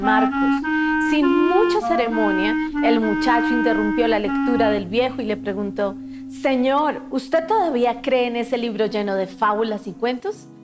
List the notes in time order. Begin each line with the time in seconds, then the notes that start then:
0.01 C4
0.29 C#4
0.61 D#4
1.19 F4
1.80 A#3
2.09 D#4
2.72 D4
3.00 D#4
4.24 C#4
4.80 C4